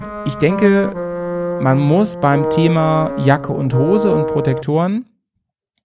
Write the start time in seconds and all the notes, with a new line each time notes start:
0.00 G#3
0.46 G3
0.92 F3
2.30 D#3
2.75 C#3
3.70 D#3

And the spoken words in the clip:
ich denke, man muss beim Thema Jacke und Hose und Protektoren,